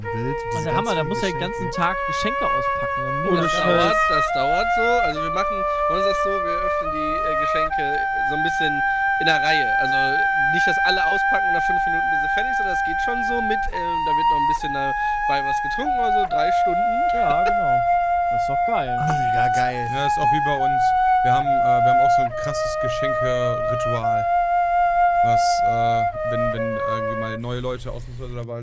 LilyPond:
\new Staff \with { instrumentName = "flute" } { \time 4/4 \tempo 4 = 70 ais'2 cis''2 | dis''4 f''4 d''2 | dis''4 g''2.~ | g''1 |
ais''4 gis''4. fis''8 f''4~ | f''2 fis''4 gis''4 | fis''4 f''4 dis''2 | f''2~ f''8 dis''8 cis''4 | }